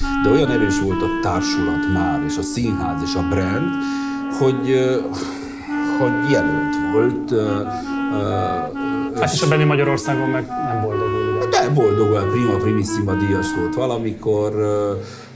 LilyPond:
\new Staff \with { instrumentName = "clarinet" } { \time 4/4 \tempo 4 = 138 cis'4 d'4 e'4 d'4~ | d'2 cis'2~ | cis'1~ | cis'4 d'2.~ |
d'4 cis'8 b8 cis'4 b4 | cis'4 b8 fis'4 e'8 dis'4 | b4 fis'2 gis'4 | fis'4. e'8 dis'2 | }